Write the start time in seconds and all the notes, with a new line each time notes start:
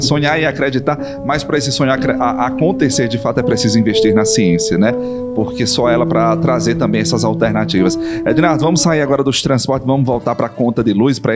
0.00 C#3
0.96 C#4
1.95 C4
2.90 C#4
3.40 B3
3.90 A3
4.85 B3
5.82 E3
7.77 E4
8.26 D#4
8.74 C#4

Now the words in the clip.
Sonhar e acreditar, mas para esse sonhar acontecer, de fato, é preciso investir na ciência, né? Porque só ela para trazer também essas alternativas. Ednardo, vamos sair agora dos transportes, vamos voltar para a conta de luz, para a